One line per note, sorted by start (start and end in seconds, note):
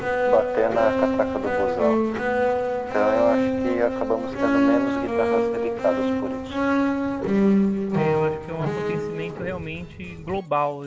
0.00 0.72 B3
0.74 1.45 C4
1.45 1.80 B3
1.80 2.16 A3
2.17 2.89 B3
2.89 4.33 C4
4.34 5.06 C#4
5.06 5.78 A#3
5.78 6.50 C4
6.50 7.22 C#4
7.25 7.95 G3
7.95 8.64 D#3
8.64 9.36 G#3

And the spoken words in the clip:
bater na catraca do busão. Então eu acho que acabamos tendo menos guitarras relicadas por isso. É, eu acho que é um acontecimento realmente global